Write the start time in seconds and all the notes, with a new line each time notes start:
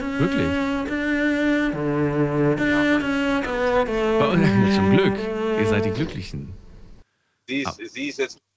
0.00 C#4
0.88 D4
1.73 D3
2.58 D4
3.00 C#4
3.44 B3
3.86 A3
4.33 G3
5.17 A3